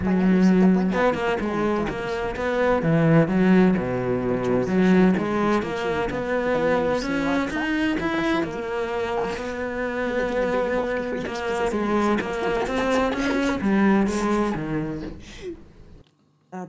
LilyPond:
\new Staff \with { instrumentName = "cello" } { \time 4/4 \tempo 4 = 128 fis2 b8 ais8 gis4 | ais4 b4 e4 fis4 | b,2 fis4 gis4 | ais4 b2 cis'4 |
dis'4 e'4 ais2 | b1 | ais4 gis4 ais4 c'4 | cis'4 g4 gis4 dis4 | }